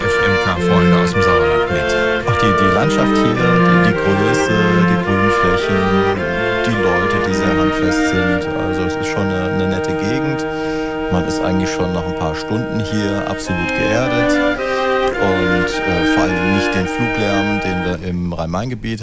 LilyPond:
<<
  \new Staff \with { instrumentName = "oboe" } { \time 4/4 \tempo 4 = 107 d''4 c''4 d''8 dis''8 f''4 | d''4 dis''4 d''4 c''4~ | c''4 d''4 dis''4 f''4 | d''4 dis''4 f''4 g''4~ |
g''1~ | g''1 | gis''4 g''8 f''8 dis''4 f''4 | g''4 gis''4 g''2 | }
  \new Staff \with { instrumentName = "clarinet" } { \time 4/4 ais'4 a'4 ais'4 c''4 | ais'4. a'8 ais'2 | a'4 ais'2 c''4 | ais'1~ |
ais'1~ | ais'1 | c''4 d''4 c''4 ais'4~ | ais'1 | }
  \new Staff \with { instrumentName = "cello" } { \time 4/4 f'1~ | f'4 dis'4 f'4 g'4 | f'2 g'4 f'4~ | f'4 dis'4. d'8 dis'4~ |
dis'1~ | dis'1~ | dis'4 d'4 g'4 f'4 | dis'4 f'4 dis'2 | }
  \new Staff \with { instrumentName = "cello" } { \time 4/4 ais4 f4 ais4 a4 | ais8 a8 g4 f4 dis4 | f4 ais4 a8 g8 a4 | ais8 gis8 g8 dis8 ais4 dis4~ |
dis1~ | dis2. dis'4 | c'4 b4 c'4 d'4 | dis'4 d'4 dis'2 | }
>>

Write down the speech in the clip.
FMK-Freunde aus dem Sauerland mit? Auch die, die Landschaft hier, die, die Größe, die grünen Flächen, die Leute, die sehr handfest sind. Also es ist schon eine, eine nette Gegend. Man ist eigentlich schon nach ein paar Stunden hier absolut geerdet und äh, vor allen Dingen nicht den Fluglärm, den wir im Rhein-Main-Gebiet